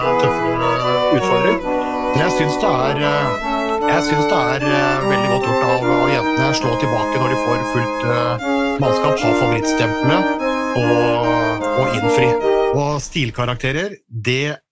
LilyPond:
<<
  \new Staff \with { instrumentName = "violin" } { \time 4/4 \tempo 4 = 150 b'4. cis''8 d''4 cis''4 | b'2.~ b'8 e''8~ | e''4. fis''2 a''8~ | a''8 ais''4 a''4 f''4 g''8~ |
g''8 gis''2.~ gis''8~ | gis''4 f''4 dis''4 f''4 | g''2 gis''2 | g''4 f''2 dis''4 | }
  \new Staff \with { instrumentName = "saxophone" } { \time 4/4 gis'4. ais'8 b'4 ais'4 | fis'2.~ fis'8 b'8~ | b'8 a'2. d''8~ | d''4. c''4 ais'4.~ |
ais'8 c''2.~ c''8~ | c''4 gis'4 c''4 ais'4~ | ais'2 c''4 ais'4~ | ais'4 c''4 ais'2 | }
  \new Staff \with { instrumentName = "saxophone" } { \time 4/4 b4 e'4 fis'4. e'8 | d'1~ | d'8 cis'4 d'2 fis'8~ | fis'8 g'2 f'4 dis'8~ |
dis'1~ | dis'4 cis'4 gis'4 f'4 | dis'2. f'4 | dis'4. d'16 c'16 d'4 g'4 | }
  \new Staff \with { instrumentName = "bassoon" } { \time 4/4 e2 b,4 fis4 | b,2~ b,8 b8 a8 gis8~ | gis8 a4 d2 d'8~ | d'8 g4 c'4 d'4 dis'8~ |
dis'8 gis2.~ gis8~ | gis4 cis'4 c'4 d'4 | dis'4 d'4 c'4 d'4 | dis'4 gis4 ais4 dis4 | }
>>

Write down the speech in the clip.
tøffere utfordrer. Men jeg syns det er jeg syns det er uh, veldig godt gjort av, av, jentene. Slå tilbake når de får fullt uh, mannskap, ha favorittstempelet og, og, innfri. Og stilkarakterer, det